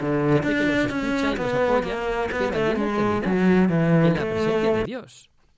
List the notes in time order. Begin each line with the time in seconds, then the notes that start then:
0.00 D3
0.42 D4
0.89 C#4
1.36 B3
1.83 A#3
2.31 B3
2.52 A3
2.75 G#3
3.25 F#3
3.68 E3
4.17 A3